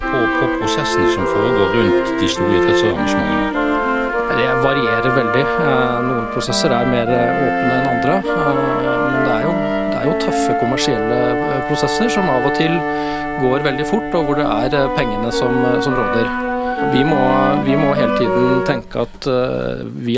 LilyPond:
<<
  \new Staff \with { instrumentName = "flute" } { \time 4/4 \tempo 4 = 102 c''1~ | c''4 ais'4 c''4 d''4~ | d''2. e''4 | f''2 d''8 cis''8 d''8 e''8~ |
e''4. f''8. fis''4.~ fis''16~ | fis''1~ | fis''2. d''8 b'8 | fis''2 e''8 d''8 cis''4 | }
  \new Staff \with { instrumentName = "oboe" } { \time 4/4 g'4 a'4 ais'2 | a'4 g'4 f'2~ | f'2. g'4 | a'2 f'8 e'8 f'4 |
ais'4 a'2.~ | a'1~ | a'4 b'4 fis'2~ | fis'4 b'4 cis''8 b'8 ais'4 | }
  \new Staff \with { instrumentName = "viola" } { \time 4/4 e'4. f'8 g'4 f'8 e'8 | f'4 d'8 dis'8 d'8 c'8 ais4~ | ais1 | c'2 d'2~ |
d'4 cis'4 d'2~ | d'1~ | d'2 cis'4 b4~ | b8 cis'8 d'4 cis'8 b8 fis'4 | }
  \new Staff \with { instrumentName = "bassoon" } { \time 4/4 c'8 b8 a4 e4 c4 | f4 g4 a4 ais4 | ais,4 ais4 gis4 g4 | f2 ais4. a8 |
g4 a4 d2~ | d1 | d'4 b4 ais4 b4~ | b8 a8 g2 fis4 | }
>>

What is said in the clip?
på, på prosessene som foregår rundt de store idrettsarrangementene? Det varierer veldig. Eh, noen prosesser er mer eh, åpne enn andre. Eh, men det er, jo, det er, jo, tøffe kommersielle prosesser som av og til går veldig fort, og hvor det er pengene som, som råder. Vi må, vi må, hele tiden tenke at vi